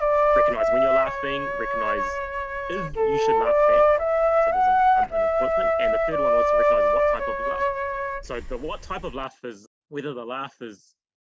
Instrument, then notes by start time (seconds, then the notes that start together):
flute
0.00 D5
0.56 E5
1.05 C#5
2.95 A4
3.44 D5
3.98 E5
4.51 F#5
5.10 E5
6.11 D5
7.18 C#5